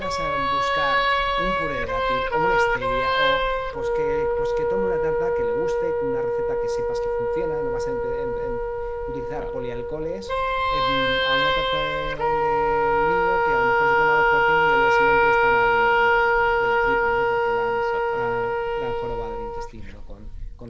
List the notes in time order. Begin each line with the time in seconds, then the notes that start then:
0.00 C#5
1.87 C5
2.31 A#4
2.80 C5
3.73 A#4
10.28 C5
12.18 A#4